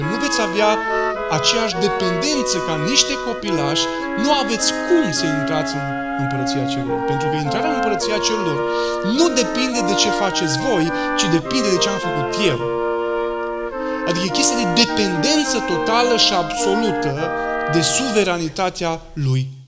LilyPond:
<<
  \new Staff \with { instrumentName = "flute" } { \time 4/4 \tempo 4 = 105 cis''4. dis''8 e''4 fis''8 e''8 | dis''2 b'4 cis''4 | dis''4 e''4 f''2 | g''4 f''4 cis''4 d''4 |
dis''4 f''4 g''2 | dis''4 f''8 dis''8 d''2 | c''4 f''4 g''2 | f''2 dis''2 | }
  \new Staff \with { instrumentName = "oboe" } { \time 4/4 gis'4 a'4 b'4 cis''4 | b'2 gis'2~ | gis'1 | ais'4 c''4 ais'2~ |
ais'8 a'8 ais'4. c''8 d''4 | c''2 ais'2 | a'4 ais'2 c''4~ | c''4 ais'8 gis'8 g'2 | }
  \new Staff \with { instrumentName = "clarinet" } { \time 4/4 e'4. fis'8 gis'4 fis'4~ | fis'2 e'2 | dis'4 cis'2.~ | cis'4 c'4 f'2 |
dis'4 f'4 dis'4 d'4 | g'4 f'2. | dis'4 f'4 dis'2~ | dis'4 d'4 ais2 | }
  \new Staff \with { instrumentName = "bassoon" } { \time 4/4 cis'8 b8 a4 gis4 ais4 | b2 e'4 cis'4 | c'4 cis'4 cis4 cis'4 | ais4 a4 ais2 |
c'4 d'4 dis'4 b4 | c'8 ais8 a4 ais2 | c'4 d'4 dis'8 d'8 c'8 ais8 | gis4 ais4 dis2 | }
>>